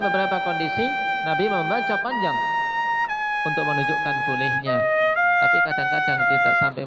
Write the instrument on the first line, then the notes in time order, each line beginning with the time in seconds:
trumpet
0.00 G5
2.09 A#5
3.08 G#5
4.65 D#5
5.15 F5
5.69 F#5
6.19 F5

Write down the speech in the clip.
beberapa kondisi Nabi membaca panjang untuk menunjukkan bolehnya. Tapi kadang-kadang tidak sampai